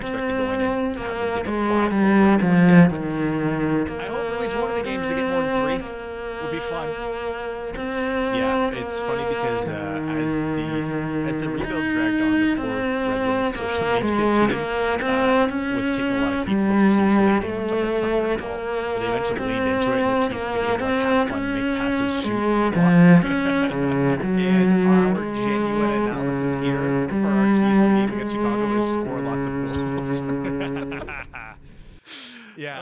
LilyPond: \new Staff \with { instrumentName = "cello" } { \time 4/4 \tempo 4 = 62 c'4 ais8 gis8 g8 f8 dis4 | ais4 c'4 ais2 | c'4 ais4 dis2 | dis'4 c'4 ais8 gis8 ais8 c'8 |
cis'4 g4 a4 ais4 | c'4 ais8 c'8 cis'4 gis8 f8 | cis'8 cis8 fis4 gis4 cis4 | g4 gis4 cis2 | }